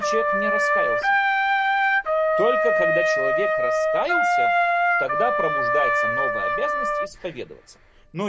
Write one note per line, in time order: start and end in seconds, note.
0.00 1.02 D5
1.02 2.04 G5
2.05 4.08 D#5
4.08 5.08 F5
5.08 7.11 D5